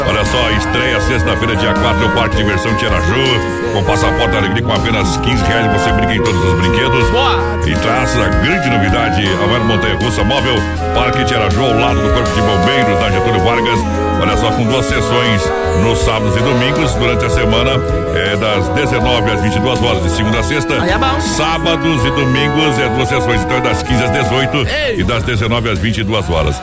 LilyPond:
<<
  \new Staff \with { instrumentName = "flute" } { \time 4/4 \tempo 4 = 78 c''4. cis''8 dis''8 cis''8 c''4 | ais'2 gis'4 f''4 | cis''2 dis''4 f''8 fis''8 | gis''2 fis''4 f''8 dis''8 |
f''4 fis''8 ais''8 gis''8 fis''8 e''4~ | e''4 dis''4 e''2 | fis''2 gis''2~ | gis''4 fis''2 e''4 | }
  \new Staff \with { instrumentName = "oboe" } { \time 4/4 gis'2 ais'4 gis'4~ | gis'4 g'4 dis'4 c''4 | ais'2 gis'2 | cis''4 c''4 dis''4 cis''4~ |
cis''2 dis''4 cis''4~ | cis''4 b'2.~ | b'1 | cis''2 b'8 a'8 gis'4 | }
  \new Staff \with { instrumentName = "clarinet" } { \time 4/4 dis'1 | f'4 dis'8 cis'8 c'2 | f'2 dis'4 cis'8 dis'8 | f'4 dis'4 gis'2~ |
gis'4 fis'8 f'8 dis'4 gis'4 | g'4 fis'4 gis'2 | dis'2 e'2~ | e'2 dis'4 b4 | }
  \new Staff \with { instrumentName = "bassoon" } { \time 4/4 gis,4 gis4 g4 gis4 | cis4 dis4 gis,4 a4 | ais2 c'4 cis'4 | f8 fis8 gis4 c'4 cis'4 |
b4 ais4 c'4 cis'8 b8 | ais4 b4 e2 | b2 e'4 dis'4 | cis'8 b8 a4 b4 e4 | }
>>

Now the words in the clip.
Olha só, estreia sexta-feira, dia 4, o Parque Diversão Tiaraju, com passaporte da alegria com apenas 15 reais. Você brinca em todos os brinquedos. Boa! E traz a grande novidade: a maior montanha russa móvel, Parque Tiaraju, ao lado do Corpo de Bombeiros da Getúlio Vargas. Olha só, com duas sessões no sábado sábados e domingos. Durante a semana é das 19 às 22 horas, de segunda a sexta. Aí é bom. Sábados e domingos é duas sessões. Então é das 15 às 18 Ei. e das 19 às 22 horas.